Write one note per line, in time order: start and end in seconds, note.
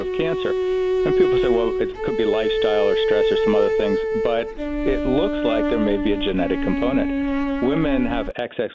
0.00 1.92 F#4
1.95 4.56 A4
4.56 6.34 D4
6.34 8.30 C#4